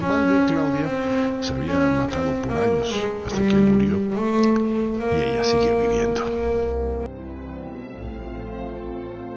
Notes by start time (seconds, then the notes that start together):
0.00 C#4
0.84 C4
1.67 C#4
2.09 C4
2.49 A#3
2.91 G#3
3.33 G3
4.15 A3
4.99 A#3